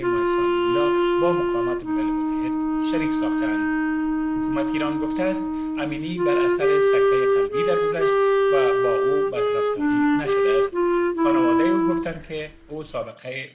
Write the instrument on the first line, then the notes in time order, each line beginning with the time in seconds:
clarinet
0.00 F4
1.81 D#4
6.15 F4
6.59 G4
7.48 G#4
7.97 G4
9.32 G#4
9.76 D4
10.23 G4
10.72 F4
11.14 E4